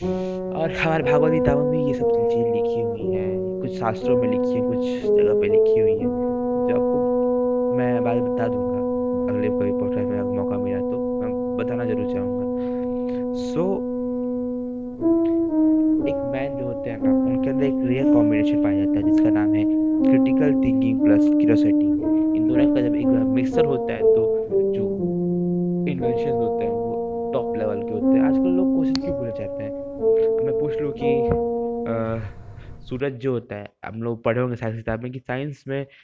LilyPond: \new Staff \with { instrumentName = "tuba" } { \time 4/4 \tempo 4 = 60 fis4 b4 ais4 fis4 | b4 gis8 a8 b2~ | b1~ | b2. e'8 dis'8 |
cis'4 c'4 d'4 dis'4 | c'4 d'4 dis'8 d'8 c'8 ais8 | a8 g8 f4 ais2 | c'4 cis'4 a4 ais4 | }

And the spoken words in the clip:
और हमारे भागवत गीता में भी ये सब चीज़ें लिखी हुई हैं। कुछ शास्त्रों में लिखी हैं, कुछ जगह पे लिखी हुई हैं, जो आपको मैं बाद में बता दूँगा अगले कभी पॉडकास्ट में अगर मौका मिला तो मैं बताना ज़रूर चाहूँगा। सो so, एक मैन जो होते हैं ना उनके अंदर एक रेयर कॉम्बिनेशन पाया जाता है जिसका नाम है क्रिटिकल थिंकिंग प्लस क्यूरोसिटी इन दोनों का जब एक बार मिक्सचर होता है तो जो इन्वेंशन होते हैं वो टॉप लेवल के होते हैं। आजकल लोग क्वेश्चन क्यों पूछना चाहते हैं? अब मैं पूछ लूँ कि सूरज जो होता है हम लोग पढ़े होंगे साइंस किताब में कि साइंस में